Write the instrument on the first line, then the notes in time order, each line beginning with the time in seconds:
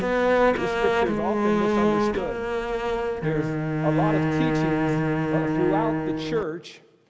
cello
0.00 B3
0.56 A#3
1.07 G#3
2.15 A#3
3.21 D#3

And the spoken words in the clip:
This scripture is often misunderstood. There's a lot of teachings uh, throughout the church